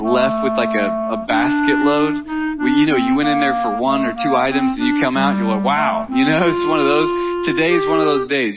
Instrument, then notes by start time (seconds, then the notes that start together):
clarinet
0.00 A3
1.28 D4
2.24 D#4
2.55 D4
2.87 C4
3.19 A#3
3.84 A3
4.14 A#3
4.47 C4
4.76 D4
5.12 G3
5.74 A3
6.08 C4
6.37 F4
7.67 G4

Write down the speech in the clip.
left with like a, a basket load? Well, you know, you went in there for one or two items and you come out, you're like, wow, you know, it's one of those. Today's one of those days.